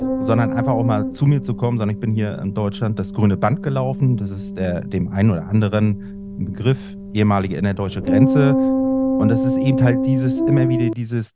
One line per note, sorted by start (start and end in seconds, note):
0.00 1.10 C4
1.10 8.02 G3
8.05 10.36 C4
10.36 10.93 E4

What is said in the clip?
sondern einfach auch mal zu mir zu kommen, sondern ich bin hier in Deutschland das grüne Band gelaufen. Das ist der, dem einen oder anderen Begriff, ehemalige innerdeutsche Grenze. Und das ist eben halt dieses, immer wieder dieses,